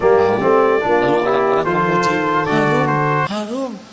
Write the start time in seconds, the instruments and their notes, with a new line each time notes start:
0.00 tuba G3, trombone A#3, horn G4, trumpet D5
0.41 tuba A3, trombone C4
0.80 tuba A#3, trombone D4, horn F4
1.24 trombone E4, horn G4
1.63 tuba F3, trombone F4, horn A4, trumpet C5
2.06 tuba D#3
2.45 tuba D3, trombone F#4, trumpet D5
2.87 trumpet C5